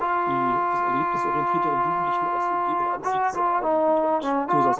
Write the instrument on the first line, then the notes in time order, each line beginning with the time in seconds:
trombone
0.00 F4
3.04 F#4
3.34 F4
3.62 D#4
4.22 C#4
4.47 F4